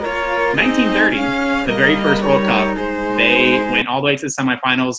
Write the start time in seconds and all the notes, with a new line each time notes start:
0.00 F4 A#4 C#5
0.06 A#3
0.54 C4 G#4 D#5
0.61 D#4
1.11 C#4 F5
1.65 G3 A#3 A#4 D#5
2.20 D#4 C#5
2.75 G#3 G#4 C5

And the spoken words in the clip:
1930, the very first World Cup, they went all the way to the semifinals.